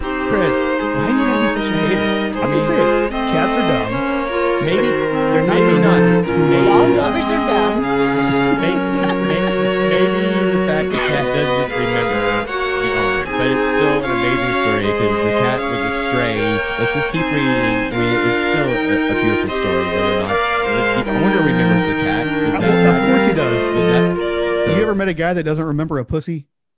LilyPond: <<
  \new Staff \with { instrumentName = "violin" } { \time 4/4 \tempo 4 = 77 c''4. cis''8 dis''4 c''4 | dis''4 cis''4 c''2 | ais'4 dis''4 f''4 cis''4~ | cis''2 dis''4 f''4 |
fis''4 gis''4 f''4 dis''4 | f''4 g''4 gis''4 f''4 | g''4 dis''4 f''4 g''4~ | g''4 f''4 dis''4 d''4 | }
  \new Staff \with { instrumentName = "viola" } { \time 4/4 g'4 gis'4 ais'4 gis'4 | c''4. ais'4. a'4 | f'4 gis'2 ais'4~ | ais'2 b'2 |
cis''4 gis'4 cis''4 c''4 | cis''2 c''4 ais'4~ | ais'4 c''4 d''8 c''8 ais'4~ | ais'4 a'8 ais'8 c''8 a'8 ais'4 | }
  \new Staff \with { instrumentName = "clarinet" } { \time 4/4 dis'2.~ dis'8 f'8 | c'4 cis'8 f'8 fis'8 c'8 f'8 dis'8 | cis'4 c'4 cis'2 | fis'2. gis'4 |
fis'4 dis'4 f'8 fis'8 gis'4~ | gis'4 ais'4 dis'4 f'4 | dis'8 f'8 g'8 gis'8 ais'4 dis'4~ | dis'8 d'8 c'4 f'2 | }
  \new Staff \with { instrumentName = "cello" } { \time 4/4 c'8 ais8 gis4 g4 gis4 | a4 ais4 dis4 f4 | ais,4 gis4 cis4 fis4~ | fis2 b4 ais8 gis8 |
ais4 c'4 cis'4 gis4 | cis'4 ais4 c'4 d'4 | dis'4 c'4 ais8 gis8 g8 f8 | dis4 f8 g8 a8 f8 ais4 | }
>>